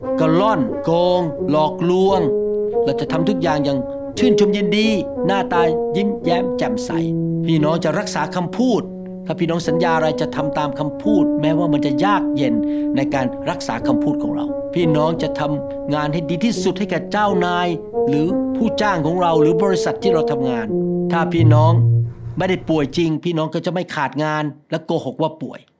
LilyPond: \new Staff \with { instrumentName = "tuba" } { \time 4/4 \tempo 4 = 87 c'4 cis'4 fis4 gis4 | ais8 c'8 cis'4 gis4 cis'8 b8 | ais4 b4 e4 fis4~ | fis2 b4 cis'4 |
d'2. cis'4 | d'4 cis'8 b8 cis'2 | fis4 gis4 ais8 c'8 cis'4 | a4 ais4 f4 ais,4 | }